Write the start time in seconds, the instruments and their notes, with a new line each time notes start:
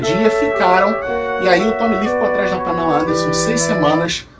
0.00 tuba A3, trombone A4, horn C#5, trumpet E5
0.52 trombone G4
1.01 tuba A#3, trombone F#4, trumpet F#5
1.58 trumpet E5
2.04 tuba B3, horn B4, trumpet D5
2.57 trumpet C#5
3.05 tuba E3, trombone G4, trumpet D5
3.58 trombone E4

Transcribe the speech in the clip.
dia, ficaram, e aí o Tommy Lee ficou atrás da Pamela Anderson seis semanas.